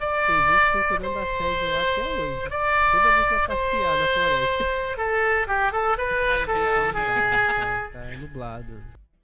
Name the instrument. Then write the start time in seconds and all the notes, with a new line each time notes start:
oboe
0.00 D5
1.02 C5
2.50 D5
3.49 C5
4.97 A4
5.47 G4
5.72 A4
5.97 B4
6.47 A4
6.93 G#4